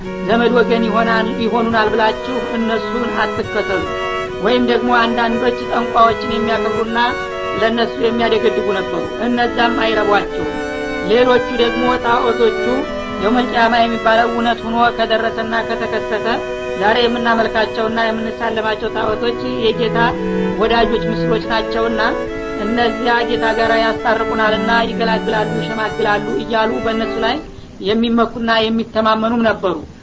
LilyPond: <<
  \new Staff \with { instrumentName = "violin" } { \time 4/4 \tempo 4 = 70 cis''2 dis''4 e''4 | fis''8 e''8 dis''2 e''4 | fis''8 e''8 dis''2 e''4 | fis''4 g''4 fis''4 e''4~ |
e''4 dis''2.~ | dis''2 b'2~ | b'4 cis''4 e''4 fis''4 | e''4 fis''2 e''4 | }
  \new Staff \with { instrumentName = "violin" } { \time 4/4 ais'2 b'2 | cis''4 b'2. | cis''4 b'2 a'4~ | a'4 b'8 cis''8 d''2 |
cis''4 b'2.~ | b'2 fis'4 gis'8 a'8 | b'4 a'2.~ | a'2.~ a'8 g'8 | }
  \new Staff \with { instrumentName = "viola" } { \time 4/4 fis'2. gis'4 | fis'2. gis'4 | fis'2. e'4 | d'4. e'8 fis'4 b4 |
fis'1~ | fis'2 dis'4 e'4~ | e'2. d'4 | cis'4 d'2 cis'4 | }
  \new Staff \with { instrumentName = "cello" } { \time 4/4 fis2 b8 ais8 gis4 | ais4 b4. ais8 gis4 | ais4 b2 cis'4 | c'4 b4. a8 gis4 |
ais4 b2.~ | b2 b,4 e8 fis8 | gis8 e8 a8 b8 cis'4 d'4 | a8 g8 fis8 e8 d4 a4 | }
>>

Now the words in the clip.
ዘመድ ወገን ይሆኑናል ብላችሁ እነሱን አትከተሉ። ወይም ደግሞ አንዳንዶች ጠንቋዎችን የሚያከብሩና ለእነሱ የሚያደገድጉ ነበሩ። እነዛም አይረቧችሁም ሌሎቹ ደግሞ ጣዖቶቹ የውመልቅያማ የሚባለው እውነት ሁኖ ከደረሰና ከተከሰተ ዛሬ የምናመልካቸውና የምንሳለማቸው ጣዖቶች የጌታ ወዳጆች ምስሎች ናቸውና እነዚያ ጌታ ጋር ያስታርቁናልና ይገላግላሉ ይሸማግላሉ እያሉ በእነሱ ላይ የሚመኩና የሚተማመኑም ነበሩ።